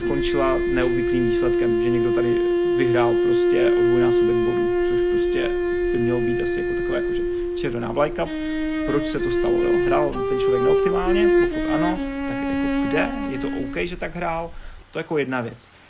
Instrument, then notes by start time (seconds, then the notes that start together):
viola
0.00 F4
8.25 D#4
9.18 F4
10.13 G4
11.06 F4
11.50 D#4
11.95 C#4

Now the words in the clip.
skončila neobvyklým výsledkem, že někdo tady vyhrál prostě o dvojnásobek bodů, což prostě by mělo být asi jako takové jakože červená vlajka, proč se to stalo, jo? Hrál ten člověk neoptimálně, pokud ano, tak jako kde, je to OK, že tak hrál, to je jako jedna věc.